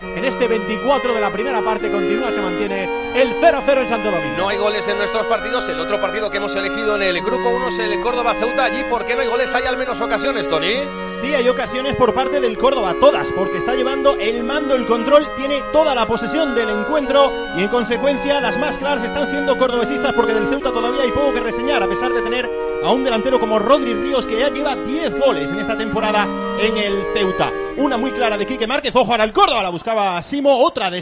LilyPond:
<<
  \new Staff \with { instrumentName = "oboe" } { \time 4/4 \tempo 4 = 67 dis''2 f''4 g''4 | gis''4 fis''2 f''4 | ais''4 gis''4 fis''4 f''8 dis''8~ | dis''2 cis''2 |
dis''2 f''4 fis''4 | gis''4 fis''4 f''4 dis''4 | d''4 dis''2. | f''4 dis''4 cis''4 c''4 | }
  \new Staff \with { instrumentName = "violin" } { \time 4/4 ais'4 c''8 ais'8 gis'4 ais'4 | c''4 cis''4 dis''4 cis''4~ | cis''4 c''4 cis''2~ | cis''4 c''4 gis'2~ |
gis'8 ais'8 c''4 cis''2 | b'4 ais'4 gis'4 fis'8 gis'8 | ais'2. gis'4~ | gis'4 ais'4 gis'8 g'8 gis'4 | }
  \new Staff \with { instrumentName = "viola" } { \time 4/4 fis'4 gis'8 fis'8 f'8 dis'8 cis'4 | dis'4 ais'4 gis'2 | fis'8 f'8 dis'4 ais'4 gis'4 | ais'4 gis'8 fis'8 f'2 |
dis'4 gis'2 cis'4~ | cis'2 b8 cis'8 dis'4 | f'4 fis'4. f'8 dis'4 | cis'4. ais8 dis'2 | }
  \new Staff \with { instrumentName = "bassoon" } { \time 4/4 fis4 gis4 cis'8 c'8 ais4 | gis4 ais4 c'4 cis'4 | fis4 gis4 ais8 c'8 cis'4 | fis4 gis4 cis2 |
c'4 gis4 cis'8 b8 ais8 gis8 | fis8 f8 fis4 gis8 ais8 b4 | ais4 dis4 dis'8 cis'8 c'4 | cis'4 g4 dis4 gis4 | }
>>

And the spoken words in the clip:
En este 24 de la primera parte continúa, se mantiene el 0-0 en Santo Domingo. No hay goles en nuestros partidos. El otro partido que hemos elegido en el grupo 1 es el Córdoba-Ceuta. Allí, ¿por qué no hay goles? Hay al menos ocasiones, Tony. Sí, hay ocasiones por parte del Córdoba, todas, porque está llevando el mando, el control, tiene toda la posesión del encuentro y en consecuencia las más claras están siendo cordobesistas porque del Ceuta todavía hay poco que reseñar, a pesar de tener a un delantero como Rodri Ríos que ya lleva 10 goles en esta temporada en el Ceuta. Una muy clara de Quique Márquez, ojo ahora el Córdoba, la buscaba Simo, otra de